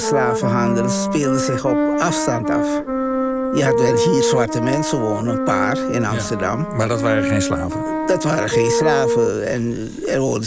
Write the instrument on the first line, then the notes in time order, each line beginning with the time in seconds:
bassoon
0.00 A3
0.39 G3
1.20 C4
1.64 D4
2.04 D#4
2.42 D4
2.85 C4
3.64 A#3
4.45 D#4
5.24 C4
6.10 G#3
6.90 C#4
7.67 D#4
8.50 A#3